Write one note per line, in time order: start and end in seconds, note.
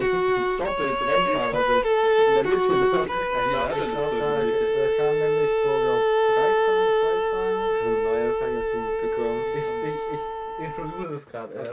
0.00 0.60 F#4
0.65 1.53 C#5
1.53 1.83 B4
1.83 2.44 A4
2.44 3.05 F#4
3.08 3.69 B4
3.70 11.04 A4